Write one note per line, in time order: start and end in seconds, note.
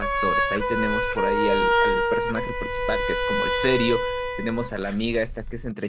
0.00 0.59 C#5
0.59 1.16 B4
1.16 2.33 A#4
2.35 4.70 B4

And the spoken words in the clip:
actores. Ahí tenemos por ahí al, personaje principal, que es como el serio. Tenemos a la amiga esta que es entre